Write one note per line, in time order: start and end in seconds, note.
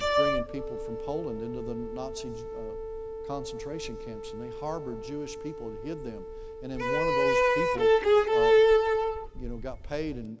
0.00 0.46 D5
0.46 6.80 A4
6.80 7.77 B4
7.77 8.02 A4
8.03 8.27 G#4
8.27 9.25 A4